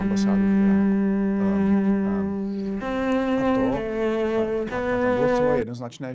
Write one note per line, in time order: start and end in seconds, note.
0.00 2.80 G3
2.80 3.73 C4
3.73 4.67 A3
4.70 5.62 B3